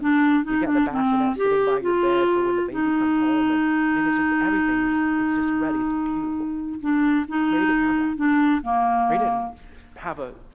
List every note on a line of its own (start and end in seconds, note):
0.00 0.44 D4
0.44 0.65 D#4
0.65 0.88 D4
0.90 1.36 C4
1.36 1.81 G4
1.81 2.70 F4
2.70 6.80 D#4
6.80 7.25 D4
7.28 8.16 D#4
8.16 8.61 D4
8.62 9.53 A#3